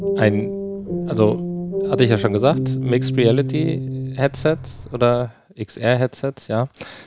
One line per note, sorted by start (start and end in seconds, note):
0.00 0.83 G3
0.89 1.71 F3
1.71 2.51 G3
2.51 4.17 C3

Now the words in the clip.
ein, also hatte ich ja schon gesagt, Mixed Reality Headsets oder XR Headsets, ja.